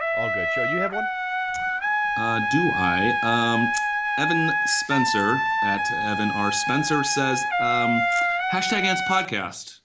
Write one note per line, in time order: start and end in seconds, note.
0.00 0.88 E5
0.92 1.80 F#5
1.80 4.89 G#5
4.89 5.77 A5
5.77 7.51 G#5
7.51 8.39 F5
8.39 9.25 F#5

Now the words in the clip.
All good. Joe, you have one? Uh, do I? Um, Evan Spencer at Evan R. Spencer says um, hashtag Ants Podcast.